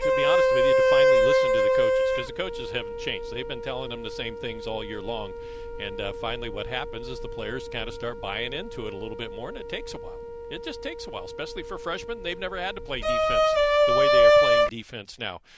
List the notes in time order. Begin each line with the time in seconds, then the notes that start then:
0.00 C5
2.25 A#4
13.02 D#5
13.55 D5